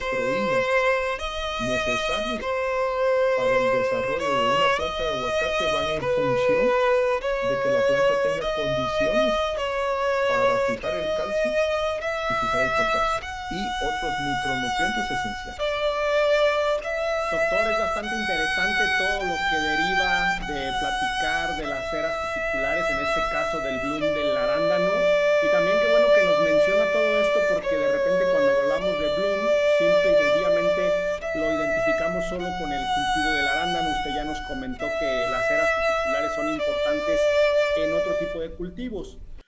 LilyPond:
\new Staff \with { instrumentName = "violin" } { \time 4/4 \tempo 4 = 50 c''4 dis''4 c''4. cis''8 | dis''4 b'4 cis''4 dis''4 | cis''4 dis''4 e''4 fis''4~ | fis''4 d''4 e''4 fis''4 |
g''4 fis''4 e''2 | d''2. cis''4 | d''2 e''4 fis''4~ | fis''4 e''4. d''4. | }